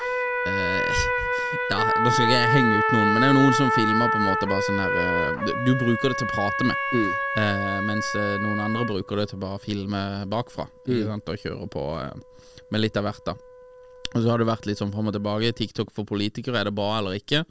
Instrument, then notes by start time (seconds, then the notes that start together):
trumpet
0.00 B4
1.77 A4
4.46 B4
5.40 C#5
8.95 B4